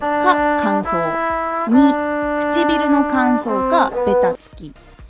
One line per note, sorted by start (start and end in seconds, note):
0.00 0.84 D4
0.84 1.71 E4
1.72 3.46 D4
3.48 3.91 C4
3.92 4.35 B3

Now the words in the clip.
か乾燥。2唇の乾燥かベタつき。